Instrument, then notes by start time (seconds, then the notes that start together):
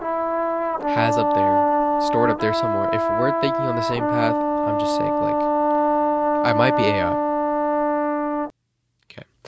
trombone
0.00 E4
0.80 D4
2.38 E4
3.98 D4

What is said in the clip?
has up there, stored up there somewhere, if we're thinking on the same path, I'm just saying, like, I might be AI. Okay.